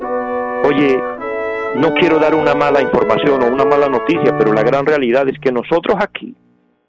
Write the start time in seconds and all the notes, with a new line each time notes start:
0.00 B3 F#4 B4 D5
1.16 C#4 E4 A4 E5
1.73 D4 F#5
2.07 C#4
2.37 B3 B4
2.66 A3
2.92 G#3 E4 E5
3.26 D5
3.54 A3 A4 C#5
4.13 D3 F#4 D5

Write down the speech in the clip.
Oye, no quiero dar una mala información o una mala noticia, pero la gran realidad es que nosotros aquí